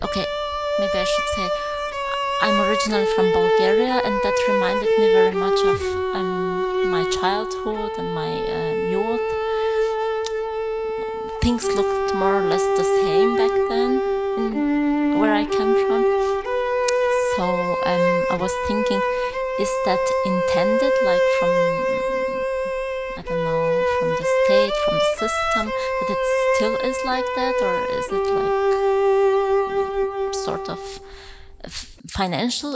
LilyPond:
\new Staff \with { instrumentName = "violin" } { \time 4/4 \tempo 4 = 62 d''2 cis''4 a'4 | b'4 a'8 g'8 fis'2 | a'1 | g'2. d'4 |
g'4 b'4 c''4 b'4 | c''1 | b'4 c''8 d''8 e''8 c''4. | b'4 g'2. | }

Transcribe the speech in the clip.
okay, maybe I should say, I'm originally from Bulgaria, and that reminded me very much of um, my childhood and my um, youth. Things looked more or less the same back then in where I came from. So um, I was thinking, is that intended, like from I don't know, from the state, from the system, that it still is like that, or is it like uh, sort of financial